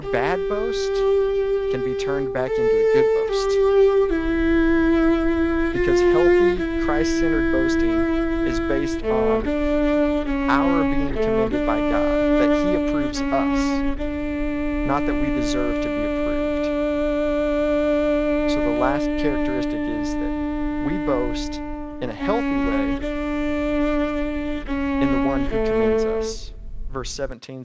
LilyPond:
\new Staff \with { instrumentName = "viola" } { \time 4/4 \tempo 4 = 73 g'2. a'4 | g'4 e'2 f'4 | e'2. a8 d'8~ | d'8 cis'4 a8 d'2 |
cis'4 d'2.~ | d'1~ | d'2. cis'4 | d'2 cis'4 a4 | }